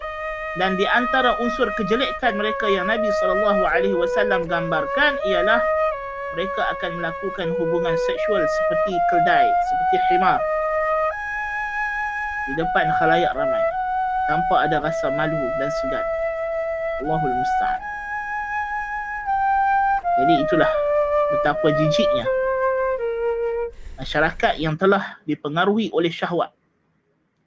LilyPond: \new Staff \with { instrumentName = "flute" } { \time 4/4 \tempo 4 = 81 dis''2. cis''4 | dis''4 b'4 cis''4 dis''4 | cis''2 b'4 dis''4 | f''4 fis''4 dis''4 gis''4~ |
gis''4 fis''4 e''8 fis''4. | e''2. fis''4 | gis''2 g''4 f''8 dis''8 | d''4 dis''8 d''8 c''4 ais'4 | }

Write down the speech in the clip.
dan di antara unsur kejelekan mereka yang Nabi SAW gambarkan ialah mereka akan melakukan hubungan seksual seperti keldai, seperti himar di depan khalayak ramai tanpa ada rasa malu dan segan. Allahul Musta'an. Jadi itulah betapa jijiknya masyarakat yang telah dipengaruhi oleh syahwat